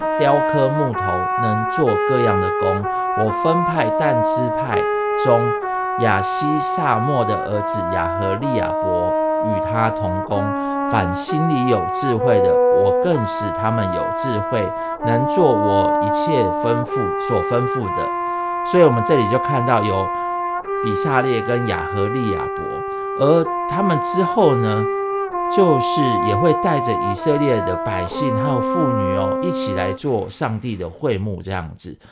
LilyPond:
\new Staff \with { instrumentName = "trombone" } { \time 4/4 \tempo 4 = 64 dis'4 fis'4 gis'4 fis'8 f'8 | dis'4 gis'4 fis'2 | e'4 dis'2 cis'4 | fis'4 b4 e'2 |
d'2 g'4 f'4~ | f'2 g'2~ | g'4 f'4 g'4 f'4~ | f'4 e'4 c'2 | }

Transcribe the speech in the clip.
雕刻木头，能做各样的工。我分派但支派中亚希撒末的儿子亚和利亚伯与他同工。凡心里有智慧的，我更使他们有智慧，能做我一切吩咐所吩咐的。所以，我们这里就看到有比撒列跟亚和利亚伯，而他们之后呢，就是也会带着以色列的百姓还有妇女哦，一起来做上帝的会幕这样子，